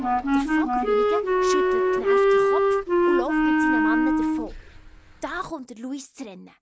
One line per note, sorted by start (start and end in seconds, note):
0.00 0.20 B3
0.22 0.43 C#4
0.44 0.63 D#4
0.63 0.83 B3
0.83 1.23 G#4
1.23 2.03 F#4
2.03 2.84 G4
2.86 3.24 F4
3.24 4.45 D#4